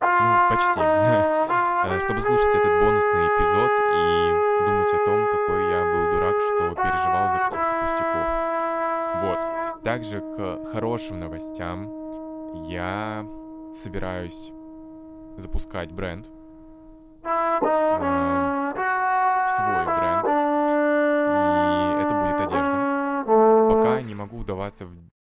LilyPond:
\new Staff \with { instrumentName = "trombone" } { \time 4/4 \tempo 4 = 80 f'4 dis'4 f'8 g'8 gis'4~ | gis'1~ | gis'4 fis'4 e'2~ | e'4 dis'2.~ |
dis'1~ | dis'2. e'8 dis'8 | cis'4 fis'4. e'8 d'4~ | d'2 cis'4 a4 | }